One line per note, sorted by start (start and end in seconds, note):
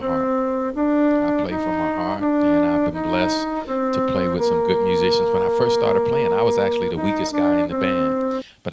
0.00 0.73 C4
0.74 1.47 D4
1.49 2.19 D#4
2.19 2.92 D4
2.92 3.66 D#4
3.67 4.37 C4
4.37 6.93 A#3
6.96 7.32 D#4
7.32 7.68 D4
7.69 8.42 C4